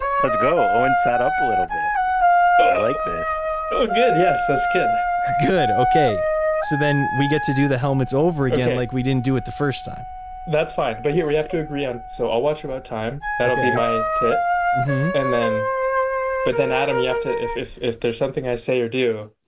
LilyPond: \new Staff \with { instrumentName = "flute" } { \time 4/4 \tempo 4 = 109 cis''8 dis''8 f''4 fis''4 gis''8 fis''8 | f''4 dis''2 f''4~ | f''2 fis''4 dis''4 | gis''2 fis''2~ |
fis''1~ | fis''1 | gis''4 dis''4 f''4 cis''4 | c''2 ais'2 | }